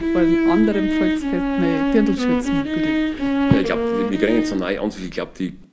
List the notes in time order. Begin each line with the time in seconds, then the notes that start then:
0.00 E4
0.71 D#4
1.20 C#4
2.18 B3
2.44 C#4
2.65 D#4
3.19 C#4
3.63 A#3
4.13 D#4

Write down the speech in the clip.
vor einem anderen Volksfest meine Dirndlschürzen bügel. Ja, ich glaube, wir kriegen jetzt eine neue Ansicht. Ich glaube, die